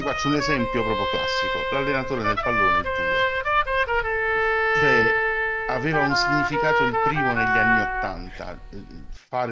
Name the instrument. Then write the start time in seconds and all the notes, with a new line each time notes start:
oboe
0.00 D#5
0.38 C#5
0.58 C5
2.23 D5
2.36 E5
2.42 D5
2.84 C5
3.44 D5
3.65 C5
3.87 A#4
4.03 A4
5.91 G4
6.09 F4
6.52 A#4
6.92 A4
7.14 G4
7.34 F#4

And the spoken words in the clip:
faccio un esempio proprio classico, l'allenatore del pallone 2. Cioè, aveva un significato il primo negli anni 80, eh, fare